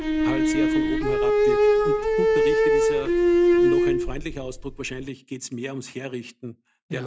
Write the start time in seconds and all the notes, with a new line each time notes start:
0.00 D#4
1.01 G#4
2.02 A4
3.05 F4